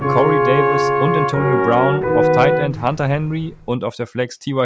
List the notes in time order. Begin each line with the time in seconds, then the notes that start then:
0.00 C#3 F4 G#4 C#5
1.33 F#3 C#4 F#4 A#4
2.02 D#3 B3 B4